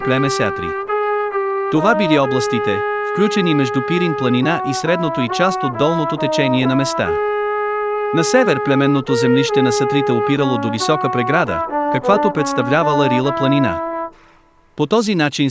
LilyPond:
\new Staff \with { instrumentName = "trombone" } { \time 4/4 \tempo 4 = 136 g'2 gis'4 g'4 | dis'4 gis'2.~ | gis'2 fis'4 e'4 | fis'4 e'4 dis'4 e'4 |
gis'1~ | gis'8 ais'4 gis'2 cis'8~ | cis'8 fis'4. e'8 d'8. b16 d'8 | cis'4 d'4 e'2 | }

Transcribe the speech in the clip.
племе Сеатри. Това били областите, включени между Пирин планина и средното и част от долното течение на места. На север племенното землище на Сатрите опирало до висока преграда, каквато представлявала Рила планина. По този начин